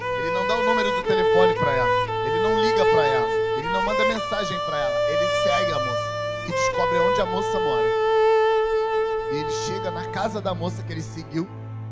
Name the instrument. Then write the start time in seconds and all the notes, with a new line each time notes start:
violin
0.00 B4
1.04 A4
1.55 B4
2.06 A4
3.62 A#4
3.88 C5
4.16 D5
6.49 C5
6.73 B4
7.23 A4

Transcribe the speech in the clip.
Ele não dá o número do telefone para ela. Ele não liga para ela. Ele não manda mensagem para ela. Ele segue a moça e descobre onde a moça mora. E ele chega na casa da moça que ele seguiu